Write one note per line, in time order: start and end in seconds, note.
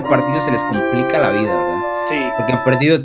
0.00 0.76 D4
0.00 0.74 F4
0.00 0.71 D5
0.00 0.73 A#5
0.72 1.47 E4
0.72 1.45 G4
0.72 1.77 C5
0.72 1.44 G5
1.44 2.16 F4
1.44 2.82 A5
1.80 2.15 D5
2.15 2.82 C#4
2.15 2.82 E4
2.15 2.82 E5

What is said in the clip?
partido se les complica la vida, ¿verdad? Sí. Porque han perdido